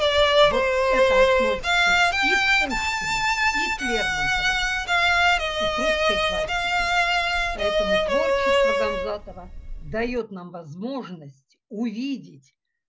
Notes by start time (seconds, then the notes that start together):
0.00 D5
0.51 C5
1.63 F5
2.12 G5
2.69 A5
3.78 F#5
4.87 F5
5.38 D#5
6.48 F5
7.58 D#5
8.08 C#5